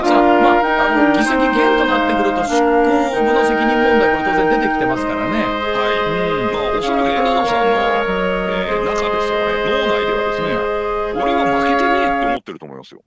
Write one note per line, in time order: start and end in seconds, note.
0.00 0.61 D4
0.00 0.62 F4
0.00 1.24 A#4
0.00 0.62 F5
0.61 0.92 D#4
0.61 2.46 D#4
0.61 1.86 G5
0.94 1.25 D4
1.24 1.53 C4
1.24 2.48 C5
1.53 1.84 A#3
1.86 2.48 G#3
1.86 3.11 F5
2.46 3.11 A#3
2.46 3.08 D4
2.46 4.95 A#4
3.11 4.96 D#3
3.11 5.59 D#4
3.11 4.94 G5
4.94 6.82 G#3
4.94 6.81 C5
4.94 6.80 D#5
5.61 7.41 G#4
6.81 7.13 C#4
6.81 8.66 C#5
6.81 8.04 F5
7.14 7.45 C4
7.41 7.74 A#3
7.41 8.65 A#4
7.74 8.05 G#3
8.05 8.68 F#3
8.05 11.13 D#5
8.66 11.16 G#3
8.66 12.37 G#4
8.66 11.14 C5
11.13 12.37 C#4
11.13 12.37 C#5
11.13 12.37 F5